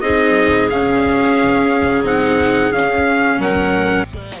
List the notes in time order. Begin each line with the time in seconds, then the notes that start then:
0.00 C4 D#4 G#4 D#5
0.69 C#4 F5
2.03 C4 D#4 F#5
2.71 C#4 F5
3.38 F#3 A#4 F#5